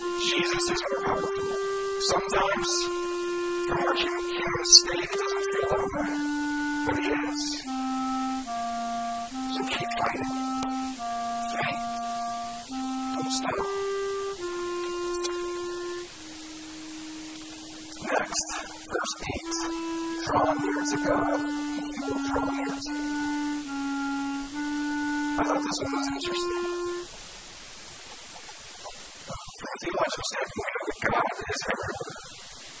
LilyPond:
\new Staff \with { instrumentName = "clarinet" } { \time 4/4 \tempo 4 = 71 f'4 g'2 f'4~ | f'2 g'4 d'4~ | d'4 c'4 ais4 c'8 ais8 | c'4 ais2 c'4 |
g'4 f'2 dis'4~ | dis'2. e'4 | d'2 cis'4 d'4 | cis'4 d'4. cis'8 f'4 | }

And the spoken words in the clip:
Jesus is more powerful. Sometimes, from our human, human state, it doesn't feel that way, but he is. So keep fighting. Faint. Don't stop. Next, verse 8. Draw near to God, and he will draw near to you. I thought this one was interesting. From a theological standpoint, we know that God is everywhere.